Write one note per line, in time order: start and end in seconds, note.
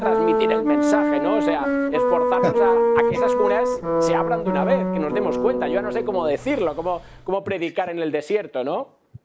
0.00 0.63 A3
0.63 1.58 D4
1.60 1.91 C#4
1.92 2.52 B3
2.52 3.13 A#3
3.13 3.76 B3
3.82 4.44 E3
4.44 5.06 F#3
5.06 6.32 B2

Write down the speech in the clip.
transmitir el mensaje, ¿no? O sea, esforzarnos a, que esas comunidades se abran de una vez, que nos demos cuenta. Yo ya no sé cómo decirlo, cómo, cómo predicar en el desierto, ¿no?